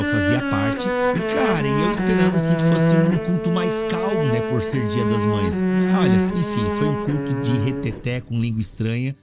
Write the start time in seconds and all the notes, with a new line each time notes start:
0.00 D4
0.39 C#4
0.76 B3
1.17 A3
1.58 G#3
1.98 F#3
2.31 E3
3.14 A3
4.73 G#3
5.51 F#3
6.29 G#3
7.11 C#3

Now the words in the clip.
eu fazia parte, e cara, e eu esperando assim que fosse um culto mais calmo, né? Por ser Dia das Mães. Olha, enfim, foi um culto de reteté com língua estranha.